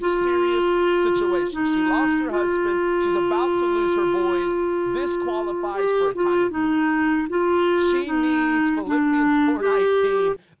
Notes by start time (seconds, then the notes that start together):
0.00 F4
1.51 D#4
2.29 F4
5.74 G4
6.14 F4
6.50 D#4
7.29 F4
8.04 D#4
8.85 D4
9.59 G4